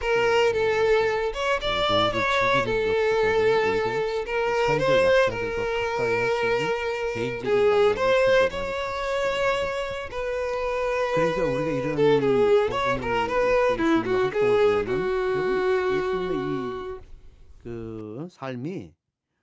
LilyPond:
\new Staff \with { instrumentName = "violin" } { \time 4/4 \tempo 4 = 113 ais'4 a'4. cis''8 d''4 | cis''4 a'2. | ais'4 c''4 ais'2~ | ais'2 gis'4 c''4 |
cis''2. b'4~ | b'2~ b'8 a'8 gis'4 | cis''8 ais'8 b'4 e'8 fis'8 gis'4 | fis'1 | }